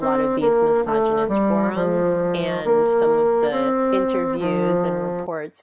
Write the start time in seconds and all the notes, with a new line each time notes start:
0.00 C4
0.40 A#3
0.85 A3
1.28 G3
1.74 F3
2.64 A#3
3.51 C4
4.39 F3